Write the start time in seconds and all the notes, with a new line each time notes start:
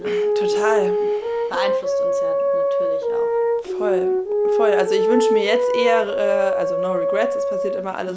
0.00 G#4
1.21 A#4
1.52 C5
1.82 C#5
3.02 A#4
3.65 F#4
4.25 G#4
4.85 A4
5.44 B4
6.05 C#5